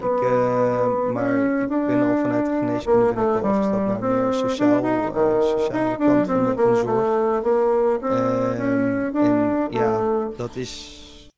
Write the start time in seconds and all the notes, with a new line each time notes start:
0.00 B3
1.14 C#4
1.68 D4
2.85 A#3
3.14 A3
3.42 G3
4.00 C4
4.58 D4
4.82 D#4
5.14 D#3
5.72 D#4
5.98 D4
6.27 C4
6.56 A#3
6.85 A3
7.42 A#3
8.01 C4
8.57 C#4
9.12 D4
9.73 A3